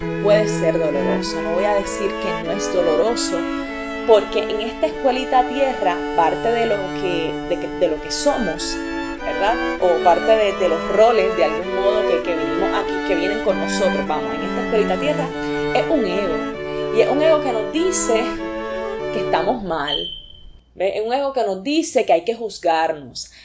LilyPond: <<
  \new Staff \with { instrumentName = "violin" } { \time 4/4 \tempo 4 = 98 b'2. cis''4 | d''4 e''2. | fis''1~ | fis''4. g''8 a''4 g''4 |
fis''4 e''2 d''4 | e''4 fis''4 g''4 e''4~ | e''4 fis''4 e''4 d''4~ | d''4 e''4 cis''4 d''4 | }
  \new Staff \with { instrumentName = "violin" } { \time 4/4 gis'4. a'8 b'4. a'8 | gis'8 fis'8 e'4 a'2~ | a'1~ | a'2. b'8 cis''8 |
d''2 cis''4 b'4 | a'2 b'4 a'4~ | a'1~ | a'4 b'4 a'2 | }
  \new Staff \with { instrumentName = "viola" } { \time 4/4 e'1 | d'4 cis'2. | d'1~ | d'2 e'4 d'8 e'8 |
fis'8 d'8 b'4 a'4 fis'4 | e'4 d'2 cis'4~ | cis'4 d'4. cis'8 fis'4~ | fis'4 e'4. fis'16 g'16 fis'4 | }
  \new Staff \with { instrumentName = "cello" } { \time 4/4 e4. fis8 gis4 a4 | b4 cis'4 a2 | d'2 d2~ | d4 d'4 cis'4 b4 |
a4 gis4 a4 b4 | cis'4 d'4 g4 a8 g8 | fis8 e8 d4 a4 d4~ | d4 gis4 a4 d4 | }
>>